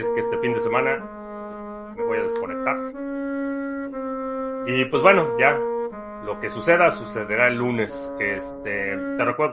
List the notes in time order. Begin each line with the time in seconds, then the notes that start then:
0.00 A#3
0.97 G#3
1.96 A#3
2.45 C4
2.92 C#4
3.91 C4
4.91 A#3
5.91 G#3
7.86 C#3
8.85 C#4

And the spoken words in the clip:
es que este fin de semana me voy a desconectar. Y pues bueno, ya lo que suceda, sucederá el lunes. Este, te recuerdo